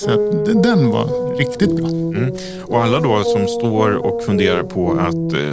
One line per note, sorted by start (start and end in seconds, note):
0.01 0.54 G#3
0.54 1.07 A#3
1.07 1.61 B3
1.62 2.14 E3
2.14 2.68 F#3
2.70 3.21 B3
3.21 3.75 A#3
3.75 4.01 B3
4.01 4.28 A#3
4.31 4.54 G#3
4.54 4.81 F#3
4.84 5.37 E3